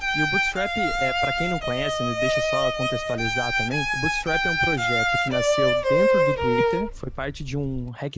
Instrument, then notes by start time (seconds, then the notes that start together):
violin
0.00 G5
0.56 F5
1.61 D#5
3.17 G5
3.71 G#5
4.26 G5
4.77 F5
5.31 D5
5.83 C5
6.36 A#4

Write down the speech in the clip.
E o Bootstrap, é, para quem não conhece, né, deixa eu só contextualizar também. O Bootstrap é um projeto que nasceu dentro do Twitter, foi parte de um hack